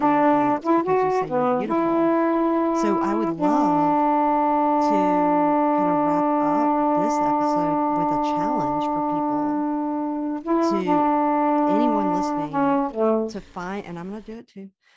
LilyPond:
\new Staff \with { instrumentName = "saxophone" } { \time 4/4 \tempo 4 = 144 d'4. e'8 fis'4 b4 | e'1 | d'1~ | d'1~ |
d'1~ | d'1~ | d'4 e'4 d'2~ | d'2 cis'4 a4 | }